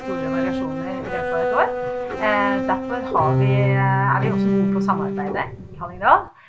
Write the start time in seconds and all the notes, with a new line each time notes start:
0.00 C4
1.06 B3
2.13 C4
3.19 C3
4.22 G3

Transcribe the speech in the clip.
store variasjoner i løpet av et år. Eh, derfor vi, er vi også gode på samarbeidet i Hallingdal.